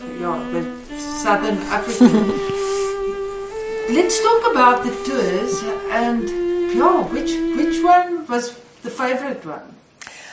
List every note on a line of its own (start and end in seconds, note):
0.00 0.86 B3
0.89 1.76 D4
1.76 3.51 G4
3.51 4.39 A4
4.41 6.17 G4
6.18 7.07 F4
7.08 7.93 E4